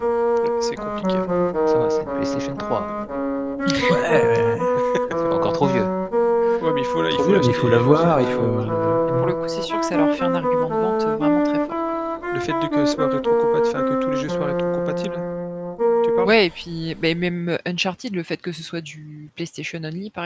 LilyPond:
\new Staff \with { instrumentName = "bassoon" } { \time 4/4 \tempo 4 = 118 ais4. gis8 fis8 f8 dis4 | cis4 gis4 cis4 cis'8 b8 | ais4 b4 e4 fis4 | ais4 b2. |
b,4 e2 e'8 d'8 | c'8 b8 a4 d'4 e'4 | f'8 e'8 d'8 c'8 ais4 c'4 | f2. ais4 | }